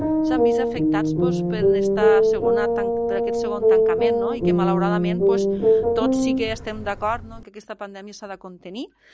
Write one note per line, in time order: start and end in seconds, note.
0.00 0.37 D#4
0.37 0.75 A#3
0.75 1.15 D#3
1.17 1.57 F3
1.60 1.99 G3
1.99 2.39 A3
2.41 3.60 A#3
3.60 3.98 A3
3.98 4.38 A#3
4.41 5.19 F3
5.19 5.59 G3
5.62 5.82 A3
5.82 6.00 A#3
6.00 6.40 C4